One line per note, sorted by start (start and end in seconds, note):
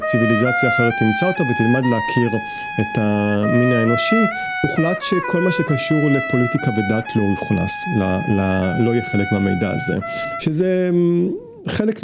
0.00 0.44 D#5
0.44 0.90 F5
0.90 1.35 G5
1.35 1.80 G#5
1.82 2.24 A#5
2.24 3.38 G#5
3.41 3.86 D#5
3.86 4.31 E5
4.31 4.76 F#5
4.76 4.99 D#5
5.00 5.23 C#5
5.23 5.68 B4
5.68 6.58 E5
6.58 7.03 F#5
7.04 8.62 G#5
8.62 9.98 F#5
10.00 10.45 E5